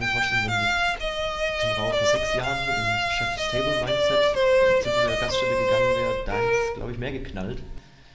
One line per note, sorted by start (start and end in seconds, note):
0.00 0.48 G5
0.48 0.96 F5
1.00 1.92 D#5
1.92 2.16 D5
2.16 2.40 D#5
2.43 3.37 F5
3.37 3.85 D#5
3.87 4.34 D5
4.34 4.83 C5
4.84 5.08 D5
5.08 5.30 D#5
5.30 6.26 C5
6.30 6.78 A#4